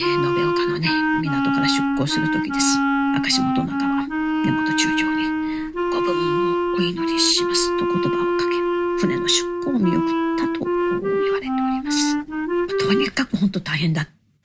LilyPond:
\new Staff \with { instrumentName = "clarinet" } { \time 4/4 \tempo 4 = 147 f'2 dis'4 cis'4~ | cis'4 dis'4 cis'2 | c'4 cis'4 dis'2~ | dis'2 f'2~ |
f'4 e'4 f'2~ | f'1 | e'2 f'4 g'4 | c'4 d'4 dis'8 f'8 g'4 | }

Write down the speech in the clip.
延岡のね、港から出港する時です。明石元長は根本中将に、ご分をお祈りしますと言葉をかけ、船の出港を見送ったと言われております。とにかく本当大変だった